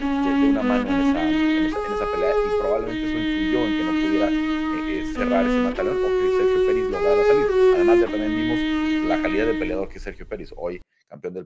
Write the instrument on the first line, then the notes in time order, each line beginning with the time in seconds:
viola
0.00 C#4
0.60 B3
0.86 C#4
1.15 D#4
1.71 G#4
2.86 D#4
5.15 B3
5.77 F#4
6.93 G#4
7.48 F#4
7.76 F4
8.07 D#4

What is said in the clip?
de, de una mano en esa, en, esa, en esa pelea y probablemente eso influyó en que no pudiera eh, eh, cerrar ese mataleón o que Sergio Pérez lograra salir. Además, ya también vimos la calidad de peleador que es Sergio Pérez, hoy campeón del